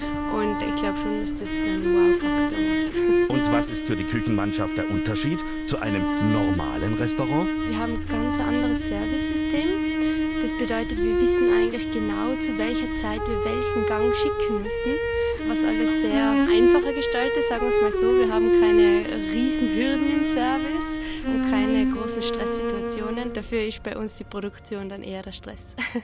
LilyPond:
\new Staff \with { instrumentName = "viola" } { \time 4/4 \tempo 4 = 82 d'2 dis'8 f'8 d'8 dis'8 | f'8 d'8 dis'2. | d'4 dis'2 d'4 | dis'2. f'4 |
dis'2 gis'2 | ais'4 dis'4 cis'8 f'8 ais'4 | gis'8 fis'8 f'4 dis'2~ | dis'4 c'4 ais2 | }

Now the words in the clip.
Und ich glaube schon, dass das einen Wow-Faktor macht. Und was ist für die Küchenmannschaft der Unterschied zu einem normalen Restaurant? Wir haben ein ganz anderes Servicesystem. Das bedeutet, wir wissen eigentlich genau, zu welcher Zeit wir welchen Gang schicken müssen, was alles sehr einfacher gestaltet, sagen wir es mal so. Wir haben keine riesen Hürden im Service und keine großen Stresssituationen. Dafür ist bei uns die Produktion dann eher der Stress.